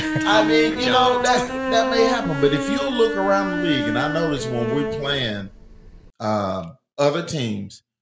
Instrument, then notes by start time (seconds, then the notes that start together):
cello
0.00 D#4
0.74 B3
1.48 C4
2.19 C#4
2.90 D4
4.37 A3